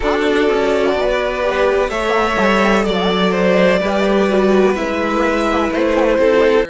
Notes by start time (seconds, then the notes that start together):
0.00 D4 F#4 A4 D5
0.49 C#4
0.94 B3 B4
1.41 G4
1.88 A3 A4 C#5 E5
2.37 G3
2.84 F#3 D5
3.31 C5
3.80 G3 G4 B4
4.29 F#4
4.74 G#3 E4 E5
5.71 A3 C5
6.18 C4 A4